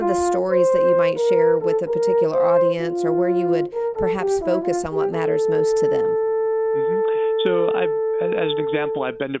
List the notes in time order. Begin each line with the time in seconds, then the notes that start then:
0.00 F4
0.48 C5
1.15 A#4
1.60 A4
1.86 A#4
2.30 C5
2.78 F4
3.72 A#4
3.95 A4
4.18 G4
4.41 E4
4.62 F4
4.91 G4
5.12 A4